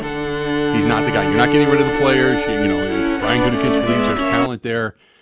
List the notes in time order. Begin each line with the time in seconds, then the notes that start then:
0.00 D3 D4 A4 F#5
1.96 D4
2.87 C#4 E4
3.20 B3 D4 D5
3.51 A3 C#4
3.84 G#3 B3 E5
4.16 A#3 C#4 C#5